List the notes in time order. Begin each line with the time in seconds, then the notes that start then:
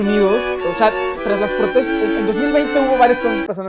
0.00 D4 F#4 D5 F#5
0.28 B3 G#5
0.59 A#3 C#5 A5
0.75 E4
0.87 F#4
1.15 E4 G4 B4 G5
1.45 D4 F#4
1.73 C#4 E4 A4
2.32 D4 F#5
2.62 C4
2.88 B3 B4 G5
3.18 C#4 E4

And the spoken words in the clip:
Unidos, o sea, tras las protestas, en, en 2020 hubo varias cosas pasando